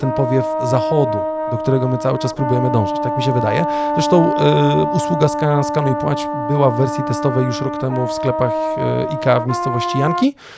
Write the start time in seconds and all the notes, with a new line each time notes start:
0.00 D#4
2.36 D4
7.90 D#4
9.48 F4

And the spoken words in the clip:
ten powiew zachodu, do którego my cały czas próbujemy dążyć. Tak mi się wydaje. Zresztą y, usługa skan, Skanuj Płać była w wersji testowej już rok temu w sklepach y, IKEA w miejscowości Janki,